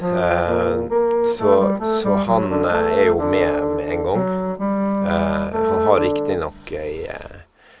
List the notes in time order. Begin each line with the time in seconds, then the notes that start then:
0.00 F3
0.45 A#2
0.89 A#3
1.39 A3
1.58 G3
1.79 A3
2.03 G3
2.27 F#3
2.49 D3
2.70 A3
3.17 D3
4.14 F#3
4.58 G3
5.51 A3
5.94 D3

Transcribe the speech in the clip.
Eh, så, så han eh, er jo med med en gang. Eh, han har riktignok eh,